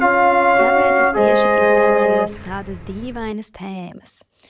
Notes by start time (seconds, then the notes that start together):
0.00 C#4 F4 C#5 F5
0.58 F#4
1.13 G#3 G#4 C5 D#5